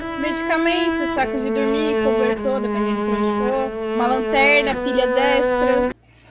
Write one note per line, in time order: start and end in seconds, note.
0.00 1.18 E4
1.21 2.36 A3
2.36 3.52 G#3
3.52 4.70 A3
4.73 5.90 B3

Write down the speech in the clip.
Medicamentos, sacos de dormir, cobertor, dependendo pra onde for. Uma lanterna, pilhas extras.